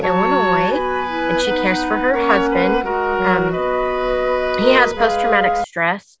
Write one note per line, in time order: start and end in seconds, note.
0.00 0.69 F#3
0.00 1.06 F#4
0.00 0.73 C#5
0.00 0.71 A5
0.69 2.10 B3
0.69 2.14 B4
0.69 1.42 G#5
1.07 1.43 E4
1.44 2.14 D#4
1.44 3.50 F#5
2.12 2.82 A#3
2.12 2.82 C#4
2.12 2.49 C#5
2.51 2.84 B4
2.82 3.17 G#3
2.82 4.93 F#4
2.82 3.52 A#4
3.17 3.53 F#3
3.50 4.59 B3
3.50 5.64 B4
3.50 4.92 D#5
4.59 4.94 A#3
4.93 5.64 G#3
4.93 5.63 G#4
4.93 5.64 F5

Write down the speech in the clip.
Illinois, and she cares for her husband. Um, he has post traumatic stress,